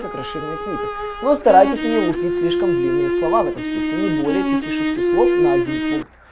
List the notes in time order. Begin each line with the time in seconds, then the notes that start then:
0.00 G#4
1.45 C#4
1.76 D#4
2.13 F4
3.57 D#4
4.24 C#4
4.62 D#4
4.96 F4
5.65 D#4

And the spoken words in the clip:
как расширенный сниппет. Но старайтесь не лупить слишком длинные слова в этом списке, не более 5-6 слов на один пункт.